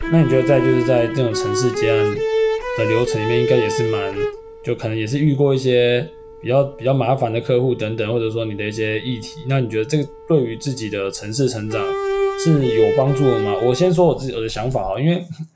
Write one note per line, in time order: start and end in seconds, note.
0.02 1.30 E4
1.30 1.73 F#4
1.73 2.16 G#4
2.16 2.60 A4
2.61 3.04 B4
3.04 4.13 A4
4.14 4.33 G#4
4.33 11.70 A4
11.70 12.57 G4
12.62 13.05 A4
13.07 13.94 G4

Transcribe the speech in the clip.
那你觉得在就是在这种城市接案的流程里面，应该也是蛮，就可能也是遇过一些。比较比较麻烦的客户等等，或者说你的一些议题，那你觉得这个对于自己的城市成长是有帮助的吗？我先说我自己我的想法啊，因为